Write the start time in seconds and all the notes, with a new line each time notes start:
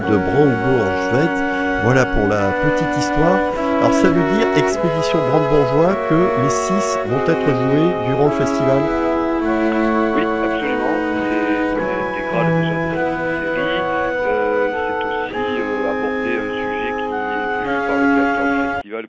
0.00 F#3 C#4 A#4 F#5
2.35 B3 D4 B4
3.54 C#4 E4 E5
4.13 F#4 A#4
4.71 G#3 G#4 B4
5.88 A#3 F#4 C#5
7.06 C4 G#4 D#5
8.24 C#4 E4 E5
8.84 B3
9.40 A3 C#5 F#5
10.59 D#4 B4
11.17 G#3
11.77 F#3 E4 G#5
12.34 E3
12.94 B3 F#5
13.53 C#5
14.12 D#4 B4
14.69 A4
15.29 C4 G#4 G#5
17.10 F#5
17.64 C#4 F5